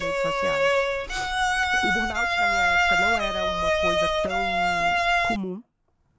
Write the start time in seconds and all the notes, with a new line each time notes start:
0.00 C#5
1.09 F#5
2.14 F5
3.19 D#5
4.29 F5